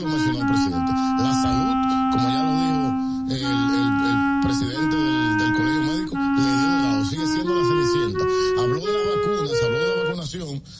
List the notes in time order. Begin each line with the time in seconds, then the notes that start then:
0.00 D#4
0.36 C#4
0.69 C4
3.39 C#4
4.72 D#4
6.10 C#4
7.12 D#4
7.43 F4
8.11 F#4
8.81 G#4
9.47 A#4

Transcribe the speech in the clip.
lo mencionó el presidente. La salud, como ya lo dijo el, el, el presidente del, del colegio médico, le dio de lado. Sigue siendo la cenicienta. Habló de las vacunas, habló de la vacunación,